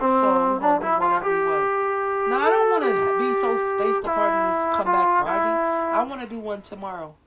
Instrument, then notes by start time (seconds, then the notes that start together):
trombone
0.00 C4
0.61 D4
0.81 E4
1.01 F4
1.22 G4
2.42 A4
2.81 G4
4.05 E4
4.85 F4
5.26 E4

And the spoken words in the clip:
So we're gonna do one every what? No, I don't want to be so spaced apart and just come back Friday. I want to do one tomorrow.